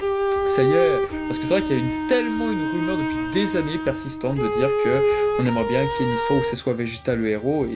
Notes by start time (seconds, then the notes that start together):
0.00 G4
1.09 D#4
4.35 G#4
5.46 A#4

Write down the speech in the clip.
ça y est, parce que c'est vrai qu'il y a une, tellement une rumeur depuis des années persistante de dire que on aimerait bien qu'il y ait une histoire où ce soit Vegeta le héros, et